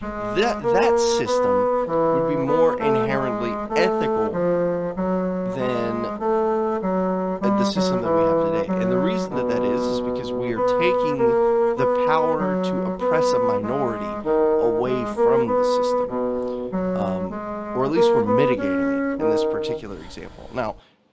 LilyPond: \new Staff \with { instrumentName = "bassoon" } { \time 4/4 \tempo 4 = 97 gis4 ais4 b4 e4 | b8 a8 gis4 a4 f4 | fis4 gis4 a4 fis4 | g8 fis8 e4 fis4 b,4~ |
b,4 b4 ais4 b4 | fis4 b4 gis4 dis4 | gis8 ais8 b4 b,4 fis4 | gis4 ais8 b8 cis'4 dis4 | }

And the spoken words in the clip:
that that system would be more inherently ethical than uh, the system that we have today. And the reason that that is is because we are taking the power to oppress a minority away from the system. Um, or at least we're mitigating it in this particular example. Now,